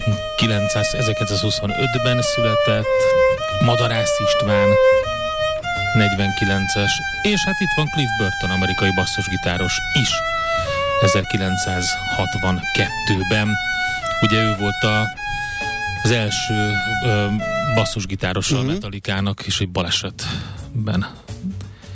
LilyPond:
\new Staff \with { instrumentName = "violin" } { \time 4/4 \tempo 4 = 107 dis''2. f''8 dis''8 | d''4 c''4 dis''4 d''4 | c''4 dis''4 f''4 g''4~ | g''4 gis''4 g''2~ |
g''4 fis''4 e''4 cis''4 | fis''2~ fis''8 g''8 a''8 gis''8 | fis''4 e''4 fis''4 gis''4~ | gis''4 fis''2 e''4 | }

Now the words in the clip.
900, 1925-ben született, Madarász István, 49-es, és hát itt van Cliff Burton, amerikai basszusgitáros is, 1962-ben. Ugye ő volt a az első ö, basszusgitárosa Mhm. uh-huh. a Metallica-nak, és egy balesetben